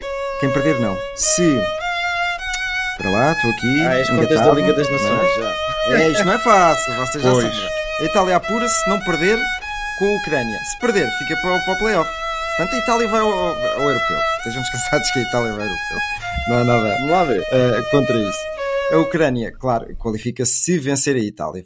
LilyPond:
\new Staff \with { instrumentName = "violin" } { \time 4/4 \tempo 4 = 100 cis''2 dis''4 f''4 | fis''4 gis''4 fis''8 e''8 dis''4 | cis''4 dis''4 e''2 | dis''2 e''4 fis''4 |
gis''2 fis''2 | e''2 dis''4 e''4 | fis''2 gis''4 f''4~ | f''4 dis''2 cis''4 | }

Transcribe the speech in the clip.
quem perder não, se para lá, estou aqui. Ah, as contas da Liga das não é? Nações, já. É, isto não é fácil, vocês já Pois. sabem. A Itália apura se não perder com a Ucrânia. Se perder, fica para, o- para o playoff. Portanto, a Itália vai ao, ao europeu. Estejam descansados que a Itália vai ao europeu. Não há nada Vamos lá ver. eh, contra isso. A Ucrânia, claro, qualifica-se se vencer a Itália.